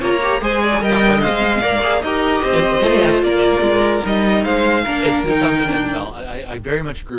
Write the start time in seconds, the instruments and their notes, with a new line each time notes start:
0.00 cello A#3, viola F4, violin C#5 A#5
0.21 viola G4
0.41 cello G#3, viola G#4, violin C5 G#5
0.63 violin D5
0.80 cello G3, viola A#4, violin D#5 G5
1.21 cello G#3, viola C5, violin F5
1.61 cello A#3, viola A#4, violin D5
1.82 viola G#4
2.01 cello D#4, viola G4, violin A#4 D#5
2.43 cello C4, violin C5
2.81 cello A3, viola F4
3.22 cello A#3, violin A#4 D5
3.61 cello G#3
4.04 cello G3, viola D#4, violin D#5
4.44 cello G#3, violin C5 F5
4.83 cello A#3, viola D4, violin A#4
5.23 cello D#3, viola D#4, violin G5
5.65 viola D4